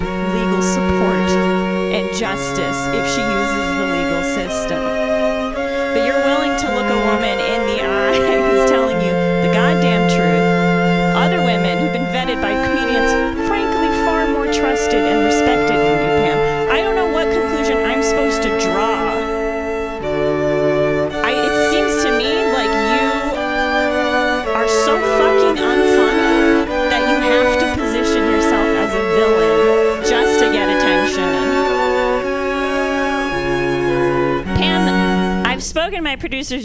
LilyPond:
<<
  \new Staff \with { instrumentName = "violin" } { \time 4/4 \tempo 4 = 54 cis''2 f''2 | dis''4 f''2 e''4 | f''2. g''4 | a''4 f''2 e''4~ |
e''2 d''4 fis''8. g''16 | a''4 g''8 fis''8 e''4 fis''4 | g''8 fis''8 e''2 fis''8 gis''8 | a''4 gis''2 fis''4 | }
  \new Staff \with { instrumentName = "violin" } { \time 4/4 ais'2 cis''2 | dis''4 cis''4 c''2~ | c''2.~ c''8 ais'8 | a'1~ |
a'2. d''4 | e''4 d''4 cis''8 b'8 a'4 | b'4 a'4 cis''4 a'8 b'8 | cis''2~ cis''8 b'8 ais'4 | }
  \new Staff \with { instrumentName = "viola" } { \time 4/4 fis'2 gis'2~ | gis'2. g'4 | a'2. e'4~ | e'4 d'2 cis'4~ |
cis'2 fis'4 a'4~ | a'4 d'4 a'8 g'8 fis'8 e'8 | d'4 e'4 a'4 fis'4~ | fis'2 f'4 cis'4 | }
  \new Staff \with { instrumentName = "cello" } { \time 4/4 fis2 cis4 cis'4 | c'4 cis'4 gis8 ais8 c'4 | f2. c'4 | cis'4 d'4 d4 a4~ |
a2 d4 d'4 | cis'4 b4 a4 d'8 cis'8 | b4 cis'4 a4 d'4 | cis'8 b8 cis'4 cis4 fis4 | }
>>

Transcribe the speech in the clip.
legal support and justice if she uses the legal system. But you're willing to look a woman in the eye who's telling you the goddamn truth. Other women who've been vetted by comedians, frankly, far more trusted and respected than you, Pam. I don't know what conclusion I'm supposed to draw I, it seems to me like you are so fucking unfunny that you have to position yourself as a villain just to get attention. Pam, I've spoken to my producers.